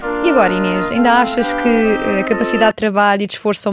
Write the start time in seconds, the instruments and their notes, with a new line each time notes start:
0.00 bassoon A#3, clarinet D4, oboe F4, flute D5
0.46 flute D#5
0.91 bassoon A3, clarinet C4, flute F5
1.37 bassoon B3, clarinet D4, oboe G4
1.80 bassoon C4, clarinet D#4, flute D#5
2.28 clarinet F4, oboe A4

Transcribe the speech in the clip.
E agora, Inês, ainda achas que eh, a capacidade de trabalho e de esforço são